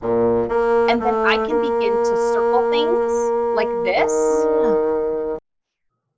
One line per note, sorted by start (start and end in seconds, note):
0.02 0.48 A#2
0.48 0.97 A#3
0.99 1.48 A3
1.48 3.94 A#3
3.95 5.39 D#3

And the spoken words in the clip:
and then I can begin to circle things like this. Oh, yeah